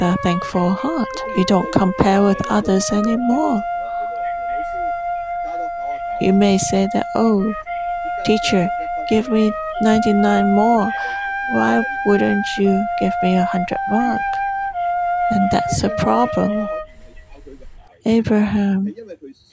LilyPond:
\new Staff \with { instrumentName = "flute" } { \time 4/4 \tempo 4 = 114 cis''4 c''2. | cis''4 dis''4 f''2~ | f''1~ | f''2 dis''8 f''4.~ |
f''4. dis''4 f''4.~ | f''8 g''2.~ g''8 | f''2 g''2 | f''2 dis''2 | }